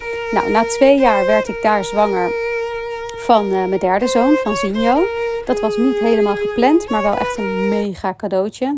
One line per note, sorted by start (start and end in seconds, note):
0.00 0.95 A#4
0.98 1.45 C5
1.45 3.99 A#4
4.00 4.45 C5
4.45 4.69 C#5
4.74 4.95 C5
4.95 5.43 A#4
5.47 6.87 G#4
6.87 7.11 C#5
7.12 7.37 B4
7.37 7.85 A#4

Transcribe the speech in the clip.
Nou, na twee jaar werd ik daar zwanger van uh, mijn derde zoon, van Zinjo. Dat was niet helemaal gepland, maar wel echt een mega cadeautje.